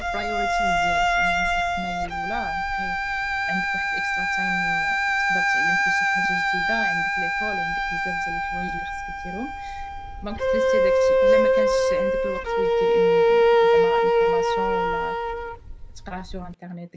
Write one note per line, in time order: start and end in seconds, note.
0.00 2.07 F5
2.09 10.37 G5
10.39 12.44 C5
12.44 15.54 A#4